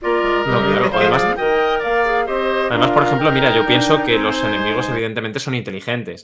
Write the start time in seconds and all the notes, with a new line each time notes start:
0.01 A#3 F4 A#4 D5
0.22 G#3
0.44 G3 G4 D#5
0.91 F3 G#4 C5 F5
1.11 D5
1.35 D#3 A#4 D#5 G5
1.79 A#3 D5 F5
2.05 G#4
2.26 C4 G4 C5 D#5
2.72 D4 F4 A#4 F5
3.18 D#4 G5
3.64 D4
4.07 C4 C5 G#5
4.53 G#3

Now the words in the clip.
No, claro. Además, mm. además, por ejemplo, mira, yo pienso que los enemigos evidentemente son inteligentes.